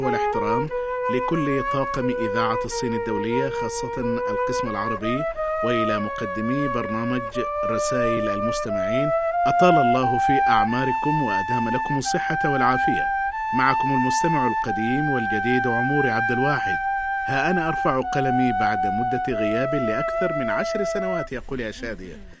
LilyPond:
\new Staff \with { instrumentName = "flute" } { \time 4/4 \tempo 4 = 90 gis'8 ais'8 b'4 cis''4 b'4 | ais'2 b'4 cis''8 dis''16 e''16 | dis''4 cis''2 d''4~ | d''4 e''4 f''4 g''4 |
a''2 g''2 | a''2 g''2~ | g''2. fis''4~ | fis''4 e''2. | }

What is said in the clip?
والاحترام. لكل طاقم إذاعة الصين الدولية خاصة القسم العربي وإلى مقدمي برنامج رسائل المستمعين. أطال الله في أعماركم وأدام لكم الصحة والعافية. معكم المستمع القديم والجديد عمور عبد الواحد. ها أنا أرفع قلمي بعد مدة غياب لأكثر من عشر سنوات يقول يا شادية.